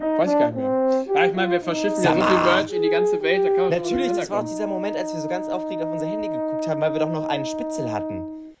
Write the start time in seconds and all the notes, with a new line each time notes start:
0.00 D#4
0.25 D4
0.54 C4
1.06 G4
1.35 F4
1.61 D#4
2.69 G#4
3.19 G4
3.73 F4
4.29 D#4